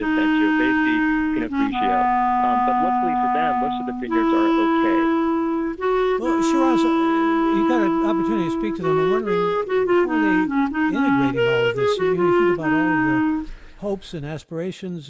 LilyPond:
\new Staff \with { instrumentName = "clarinet" } { \time 4/4 \tempo 4 = 143 dis'2.~ dis'8 cis'8 | b1~ | b4.~ b16 e'2~ e'16~ | e'4.~ e'16 fis'4 e'4~ e'16~ |
e'1~ | e'4 fis'4 gis'4 fis'8 f'8 | dis'4 cis'8 dis'8 cis'4 ais'4 | gis'8 fis'8 f'4 dis'2 | }